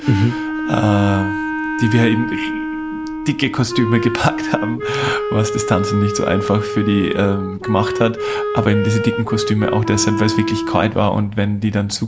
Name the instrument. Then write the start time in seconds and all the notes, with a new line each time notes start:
clarinet
0.00 D4
0.27 D#4
3.67 F4
4.22 D#4
4.77 G#4
7.60 F#4
8.13 G#4
8.68 A#4
9.25 G#4
9.56 F#4
9.81 E4